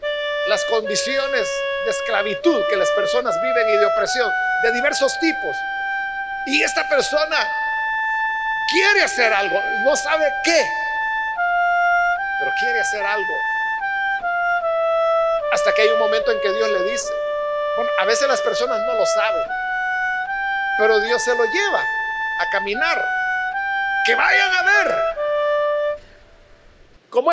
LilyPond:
\new Staff \with { instrumentName = "clarinet" } { \time 4/4 \tempo 4 = 74 d''4 cis''2 d''4 | e''4 fis''4 g''2~ | g''4 a''2 g''4~ | g''4 a''4 f''4 g''4 |
a''4 g''8 f''8 e''4 d''4 | cis''4 d''2 e''4 | fis''4 g''4 a''2 | fis''4 g''4 fis''8 e''8 d''4 | }